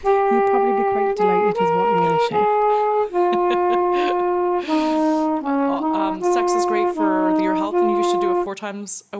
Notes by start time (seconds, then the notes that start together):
0.03 G4
1.15 G#4
1.53 A#4
2.29 G#4
3.09 F4
4.64 D#4
5.41 C#4
5.79 D#4
6.17 F4
6.93 D#4
7.68 F4